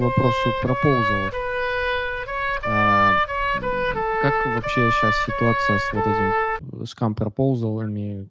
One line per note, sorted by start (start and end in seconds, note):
0.00 0.66 C5
0.66 1.32 C#5
1.32 2.26 B4
2.26 2.59 C#5
2.62 3.27 D5
3.27 3.60 C#5
3.61 3.94 B4
3.94 4.60 A4
4.62 5.27 D5
5.27 5.93 C#5
5.94 6.59 A4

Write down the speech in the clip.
вопросу пропоузалов, а, как вообще сейчас ситуация с вот этим скам-пропоузалами,